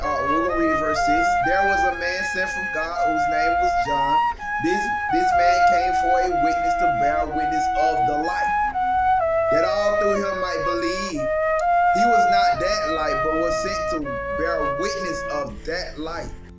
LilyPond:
\new Staff \with { instrumentName = "flute" } { \time 4/4 \tempo 4 = 124 cis''4 dis''4 f''4 g''4 | gis''2 f''2 | ais''4 gis''4. fis''8 f''4 | fis''4 f''2 fis''4~ |
fis''4 gis''4 fis''4 e''4 | dis''4 cis''2 dis''4 | f''2 dis''2~ | dis''4 cis''2. | }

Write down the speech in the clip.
Uh, we're going to read verse 6. There was a man sent from God whose name was John. This, this man came for a witness to bear witness of the light, that all through him might believe. He was not that light, but was sent to bear witness of that light.